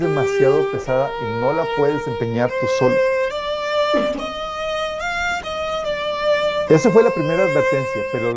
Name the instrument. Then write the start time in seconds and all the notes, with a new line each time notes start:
violin
0.01 G4
0.86 A#4
2.48 C5
3.30 D5
4.19 D#5
5.00 F5
5.43 D#5
5.84 D5
6.67 C5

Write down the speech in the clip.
demasiado pesada y no la puedes desempeñar tú solo. Esa fue la primera advertencia, pero